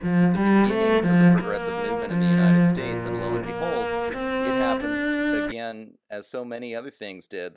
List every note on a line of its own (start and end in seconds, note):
0.02 0.35 F3
0.35 0.68 G3
0.68 1.03 A3
1.03 1.37 F3
1.40 2.09 A#3
2.09 2.76 F3
2.76 3.43 A#2
3.43 4.12 A#3
4.13 4.80 C4
4.80 5.49 D4